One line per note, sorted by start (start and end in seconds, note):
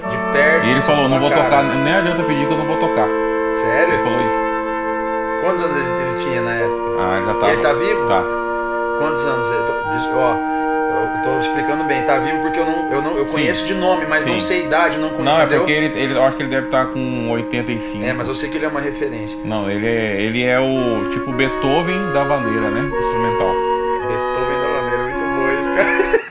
0.00 1.08 F#3
0.00 1.08 A3
0.00 1.10 A4
0.00 1.11 D5
1.08 2.17 G#3
1.08 5.44 E4
1.08 2.19 B4
1.08 2.18 E5
2.18 5.46 A3
2.18 6.55 A4
2.18 6.54 C5
5.46 6.55 F3
5.46 9.82 F4
6.57 9.84 A#3
6.57 13.09 A#4
6.57 9.82 D5
9.82 13.10 D#3
9.82 20.72 D#4
9.82 13.10 G5
13.09 20.72 G#3
13.09 20.72 C5
13.09 16.36 D#5
16.36 22.91 G#5
20.72 21.27 C#4
20.72 21.26 F4
20.72 24.00 C#5
21.27 21.83 D#4
21.27 21.81 F#4
21.81 22.37 F4
21.81 22.35 G#4
22.37 22.90 C#4
22.37 22.92 F4
22.90 23.99 A#3
22.90 25.10 F#4
22.90 23.98 A#5
23.98 25.08 B3
23.98 25.09 D#5
23.98 26.17 G#5
25.08 26.17 C#4
25.08 26.17 F4
25.08 25.64 C#5
25.64 26.17 B4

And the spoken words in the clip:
de perto. E ele falou, fala, não vou cara, tocar, nem adianta pedir que eu não vou tocar. Sério? Ele falou isso. Quantos anos ele, ele tinha na época? Ah, ele já E tava. ele tá vivo? Tá. Quantos anos? ele- Ó, eu tô explicando bem. Tá vivo porque eu não, eu não, eu conheço de nome, mas não Sim. sei idade, não conheço. Não, é porque ele, ele, eu acho que ele deve estar com 85. É, mas eu sei que ele é uma referência. Não, ele é, ele é o tipo Beethoven da vaneira, né? Instrumental. Beethoven da bandeira, muito bom esse cara.